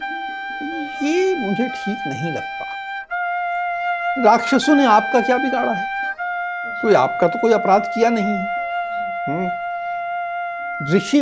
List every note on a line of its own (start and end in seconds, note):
0.00 3.06 G5
3.09 4.61 F5
4.61 6.15 G5
6.17 11.16 F5